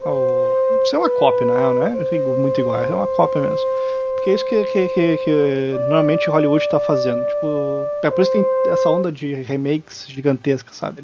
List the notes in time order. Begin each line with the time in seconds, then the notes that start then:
0.00 C5
0.95 B4
1.92 C5
5.71 D5
8.09 C5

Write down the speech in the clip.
ao ser uma cópia, não é muito igual, é uma cópia mesmo. Porque é isso que, que, que, que normalmente Hollywood tá fazendo. Tipo, é por isso que tem essa onda de remakes gigantescas, sabe?